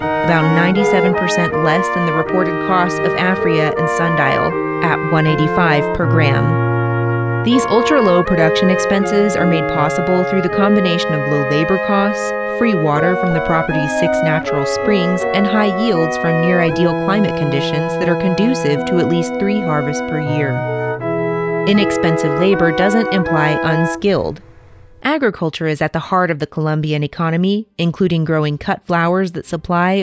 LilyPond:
<<
  \new Staff \with { instrumentName = "trumpet" } { \time 4/4 \tempo 4 = 80 fis''4 f''8 dis''8 d''4 dis''4~ | dis''4 d''4 c''2 | ais'2 cis''4 dis''4 | f''2 dis''2~ |
dis''4~ dis''16 fis''4 gis''8 fis''8 e''8.~ | e''4~ e''16 dis''4 gis''4.~ gis''16~ | gis''4 fis''2. | e''2 fis''4 gis''4 | }
  \new Staff \with { instrumentName = "horn" } { \time 4/4 ais'4 gis'4 ais'2~ | ais'2. a'4 | f'2 ais'4 c''4 | cis''2 c''2~ |
c''4~ c''16 cis''4 dis''4 cis''8.~ | cis''4~ cis''16 b'2~ b'8.~ | b'2.~ b'8 a'8 | gis'4 b'2. | }
  \new Staff \with { instrumentName = "trombone" } { \time 4/4 dis'8 cis'8 b8 dis'8 f'4 g'4~ | g'4 f'4 g'4 f'8 dis'8 | cis'2 f'4 gis'4~ | gis'1~ |
gis'4~ gis'16 fis'8 e'8 dis'4 gis'8.~ | gis'16 fis'2 e'4.~ e'16~ | e'2. dis'4 | e'4 gis'4 fis'4 e'4 | }
  \new Staff \with { instrumentName = "tuba" } { \time 4/4 dis4 gis4 ais4 dis4 | g8 a8 ais4 dis4 f4 | ais,2 ais4 gis8 fis8 | f8 dis8 cis4 gis2~ |
gis4~ gis16 ais4 c'4 cis'8 b16~ | b16 ais4 b4 e4.~ e16~ | e4 b2 b,4 | e4 e'4 dis'4 e'4 | }
>>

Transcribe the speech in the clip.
about 97% less than the reported costs of Aphria and Sundial at 185 per gram. These ultra low production expenses are made possible through the combination of low labor costs, free water from the property's six natural springs, and high yields from near ideal climate conditions that are conducive to at least three harvests per year. Inexpensive labor doesn't imply unskilled. Agriculture is at the heart of the Colombian economy, including growing cut flowers that supply